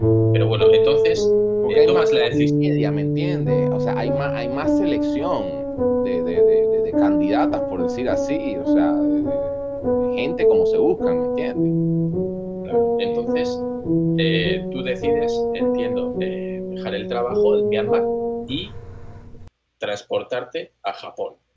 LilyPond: \new Staff \with { instrumentName = "tuba" } { \time 4/4 \tempo 4 = 104 a,4 a4 gis4 a4 | d2 b4 cis'4 | d'4 cis'4 b4 a4 | d'4 cis'8 b8 cis'4 d'4 |
cis'4 b4 a4 b4 | e4 fis4 ais4 b4 | e4 fis4 ais4 b4 | fis2 gis4 ais4 | }